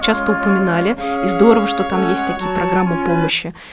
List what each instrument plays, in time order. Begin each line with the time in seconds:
0.00 bassoon C#3, clarinet G#3, oboe F4, flute C#5
0.95 bassoon C#4, clarinet G#4, oboe C#5, flute F5
1.90 bassoon A3, clarinet C#4, flute F#5
2.13 bassoon G#3
2.36 bassoon F#3, clarinet F#4, flute A5
2.81 bassoon C#4, clarinet F4, flute G#5
3.07 oboe B4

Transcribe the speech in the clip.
часто упоминали. И здорово, что там есть такие программы помощи